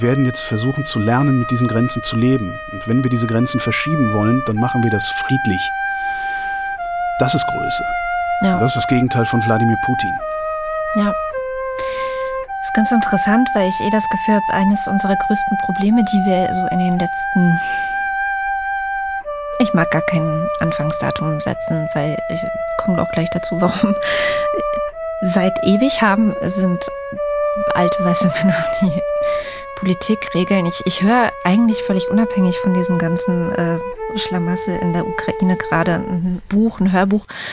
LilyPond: \new Staff \with { instrumentName = "flute" } { \time 4/4 \tempo 4 = 53 dis''2. d''4 | g''2 f''2 | g''4 dis''4 c''4 g''4 | a''4 g''4 fis''4 g''4~ |
g''4 d''2 e''4~ | e''4 d''4 e''4 cis''4 | d''4 e''8 d''8 cis''2 | b'2 a'2 | }